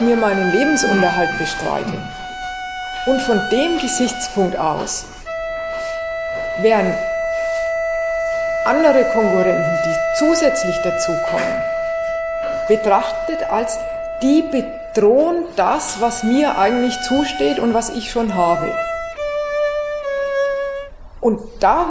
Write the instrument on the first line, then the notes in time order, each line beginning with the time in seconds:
violin
0.00 G5
1.73 F#5
5.25 E5
15.65 F#5
18.28 E5
19.16 D5
20.02 C#5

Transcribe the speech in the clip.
mir meinen Lebensunterhalt bestreite. Und von dem Gesichtspunkt aus werden andere Konkurrenten, die zusätzlich dazukommen, betrachtet als die bedrohen das, was mir eigentlich zusteht und was ich schon habe. Und da